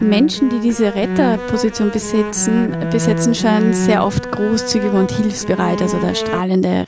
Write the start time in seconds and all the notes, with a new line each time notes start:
0.00 F#3
0.35 G#3
0.71 A#3
1.01 F#3
1.35 B3
1.69 A#3
2.00 G#3
2.35 F#3
2.68 E3
3.38 F#3
4.02 B3
5.40 G#3
6.07 A3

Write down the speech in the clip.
Menschen, die diese Retterposition besetzen, besetzen, scheinen sehr oft großzügig und hilfsbereit, also der strahlende